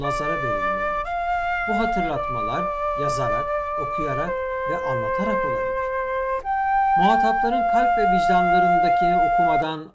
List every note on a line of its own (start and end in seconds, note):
0.02 1.04 D5
1.04 2.11 F5
2.14 4.26 D5
4.26 6.40 C5
6.43 7.49 G5
7.49 9.62 F5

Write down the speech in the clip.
nazara verilmelidir. Bu hatırlatmalar yazarak, okuyarak ve anlatarak olabilir. Muhatapların kalp ve vicdanlarındakini okumadan,